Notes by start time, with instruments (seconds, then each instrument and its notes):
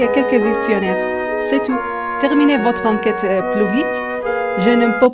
0.00 tuba G#3, trombone B3, horn G#4, trumpet D#5
0.42 tuba A#3, trombone C#4
0.84 tuba B3, trombone D#4, horn F#4
1.27 horn G#4
1.67 tuba A#3, trombone F4, horn A#4, trumpet C#5
2.51 tuba F#3, trombone F#4
3.37 tuba B3, horn B4, trumpet D#5
4.21 tuba A#3, trombone G#4, trumpet F5
4.64 tuba G#3